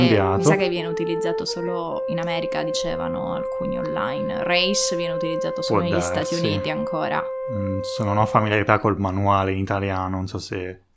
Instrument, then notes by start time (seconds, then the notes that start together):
horn
0.00 G4
0.75 A4
1.47 A#4
1.88 C5